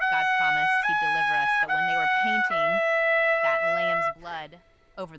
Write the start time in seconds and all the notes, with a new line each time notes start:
0.00 F#5
0.83 G#5
1.67 F#5
2.50 E5